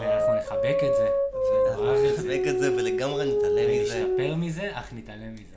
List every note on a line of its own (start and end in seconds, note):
0.00 0.43 D#5
0.44 1.31 C#5
1.31 1.75 C5
1.75 2.17 G#4
2.17 3.04 F#4
3.08 3.92 G#4
3.92 4.35 F#4